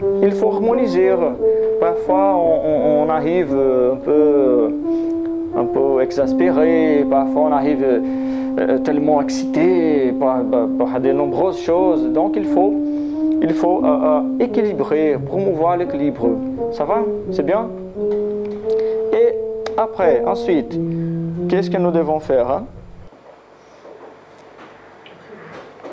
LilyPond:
\new Staff \with { instrumentName = "tuba" } { \time 4/4 \tempo 4 = 87 g4 c'8 b8 a4 d'8 cis'8 | b4 cis'4 d'4 e'4 | f'4 c'2.~ | c'1 |
f'4 dis'4 d'4 dis'4 | c'4 gis4 cis4 cis'8 c'8 | ais8 gis8 fis4 gis4 a4~ | a4 ais4 e4 f4 | }